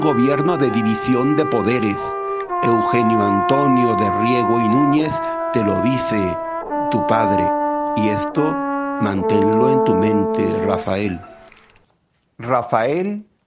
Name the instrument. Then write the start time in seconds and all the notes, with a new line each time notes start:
trombone
0.00 G4
2.48 F4
4.99 E4
6.68 D4
8.33 C#4
9.18 A3